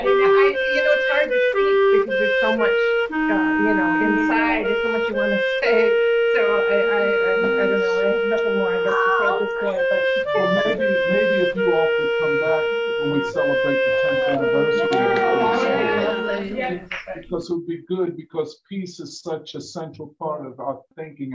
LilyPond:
\new Staff \with { instrumentName = "clarinet" } { \time 4/4 \tempo 4 = 117 g'4 c''4. b'8 g'4 | c''4 ais'4 dis'2~ | dis'4 ais'4 c''4 ais'4~ | ais'1~ |
ais'2. c''4 | d''4 c''4. ais'4.~ | ais'2 c''2 | ais'1 | }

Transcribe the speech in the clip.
I mean, I, you know, it's hard to speak because there's so much uh, you know, inside, there's so much you want to say. So I, I, I, I don't know, I have nothing more, I guess, to say at this point, but. Well, maybe, maybe if you all could come back when we celebrate the tenth anniversary. of the Yes. Because it would be good, because peace is such a central part of our thinking